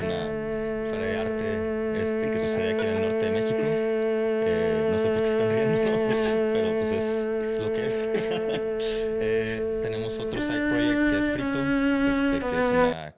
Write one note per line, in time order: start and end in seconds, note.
0.00 10.34 A3
10.36 11.38 D4
11.38 12.41 C#4
12.41 12.93 B3